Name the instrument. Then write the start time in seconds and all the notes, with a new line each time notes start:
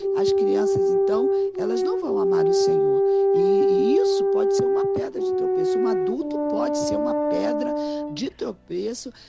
horn
0.00 G4
1.53 F#4
2.05 G4
5.13 F#4
6.18 D4